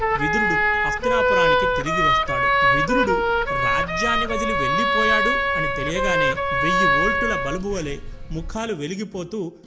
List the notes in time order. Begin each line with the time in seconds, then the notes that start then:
0.00 A4
0.18 G#4
1.02 B4
1.85 D#5
2.27 C#5
2.88 B4
3.06 A#4
3.45 C#5
3.87 D#5
4.28 C#5
5.94 C5
6.35 C#5